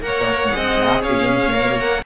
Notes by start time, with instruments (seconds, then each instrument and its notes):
0.00 cello A#3, viola A#4, violin C#5 F#5
0.51 cello C4, viola G#4, violin D#5
1.01 cello C#4, violin C#5 F5
1.52 cello A#3, viola A#4
1.79 violin F#5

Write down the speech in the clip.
Então, assim, já pegando o primeiro